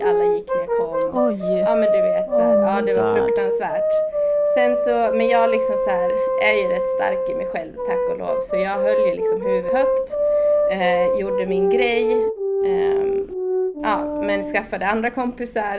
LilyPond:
\new Staff \with { instrumentName = "horn" } { \time 4/4 \tempo 4 = 131 gis'4 c''8 ais'8 c''8 d''8 dis''4~ | dis''4 d''4 ais'2 | dis''4 d''2 c''4~ | c''1~ |
c''4 b'4 c''8 d''8 c''4 | a'8 b'8 c''4 d''4. c''8~ | c''8 b'8 g'4 a'4 g'4~ | g'4 fis'4 d'2 | }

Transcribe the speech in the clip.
alla gick när jag kom. Oj. Ja men du vet, så här, Oh ja det var God. fruktansvärt. Sen så, men jag liksom så här, är ju rätt stark i mig själv tack och lov. Så jag höll ju liksom huvudet högt, eh, gjorde min grej. ehm, ja, men skaffade andra kompisar.